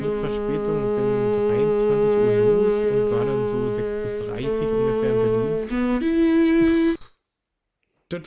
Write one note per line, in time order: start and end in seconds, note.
0.00 4.42 G#3
4.42 5.69 A3
5.70 6.01 B3
6.01 6.96 E4